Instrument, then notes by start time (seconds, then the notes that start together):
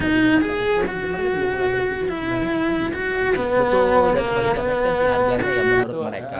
cello
0.00 D#4
0.41 G#4
0.87 F#4
2.09 E4
2.93 F#4
3.36 B3
4.17 A#3
4.55 B3
5.42 F#4